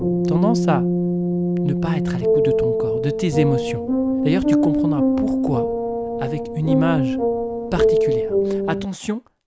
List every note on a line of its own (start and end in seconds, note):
0.00 2.20 F3
2.20 3.31 A3
3.32 3.87 A#3
3.87 4.42 C4
4.42 4.96 D4
4.96 5.52 C4
5.53 6.64 A#3
6.66 7.18 C4
7.18 7.73 A#3
7.76 8.29 A3
8.29 8.84 G3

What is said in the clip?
tendance à ne pas être à l'écoute de ton corps, de tes émotions? D'ailleurs, tu comprendras pourquoi avec une image particulière. Attention,